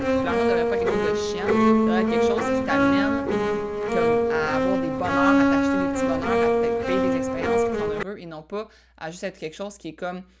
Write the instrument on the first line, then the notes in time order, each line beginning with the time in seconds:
double bass
0.00 C4
0.27 A#3
0.89 G#3
1.50 A3
2.08 A#3
2.40 C4
2.67 C#4
3.30 G#3
3.87 A#3
4.45 C4
5.07 C#4
5.94 C4
6.24 A#3
6.82 C4
7.44 A#3
7.72 G#3